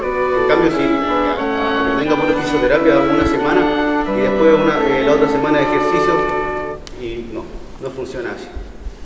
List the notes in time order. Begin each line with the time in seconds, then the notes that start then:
0.00 B3 F#4 B4 D5
0.36 A4
0.68 C#4 E4 G#4 E5
1.01 D4
1.07 B3
1.36 A3 C#4 C#5 F#5
2.04 B3 D4 B4 G5
2.36 F#5
2.71 C#4 E4 E5
3.07 A4
3.38 D4 F#5
4.04 G3 B4 E5
4.73 A3 C#4 A4
5.41 D3 F#4 D5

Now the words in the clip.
En cambio, si a, a- a que lo tenga puro fisioterapia una semana y después una, eh, la otra semana de ejercicio, y no, no funciona así.